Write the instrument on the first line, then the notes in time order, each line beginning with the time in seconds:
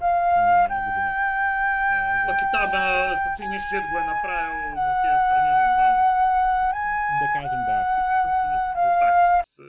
flute
0.00 F5
0.68 G5
3.40 G#5
4.73 F#5
6.72 G#5
7.42 F#5
8.74 F5